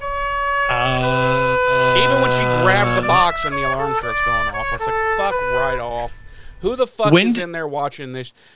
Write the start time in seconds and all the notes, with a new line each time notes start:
0.00 C#5
1.01 B4
2.76 C#5
3.01 D5
3.28 E5
3.50 C#5
3.78 A4
4.02 D5
4.52 C#5
4.79 A4
5.30 B4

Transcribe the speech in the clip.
Uh, Even when she grabbed the box and the alarm starts going off, I was like, "Fuck right off." Who the fuck When is in there watching this?